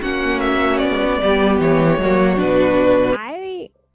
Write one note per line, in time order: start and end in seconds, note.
0.00 0.81 A#3
0.00 1.20 C#4
0.00 1.18 F#4
0.00 0.39 F#5
0.39 0.78 E5
0.78 1.21 B3
0.78 1.57 D5
1.20 1.60 G3
1.20 1.99 B3
1.20 2.01 G4
1.60 1.98 E3
1.60 2.38 C#5
1.98 2.37 F#3
1.98 2.36 A#3
1.98 3.16 F#4
2.36 3.16 B2
2.36 3.15 D4
2.36 3.16 B4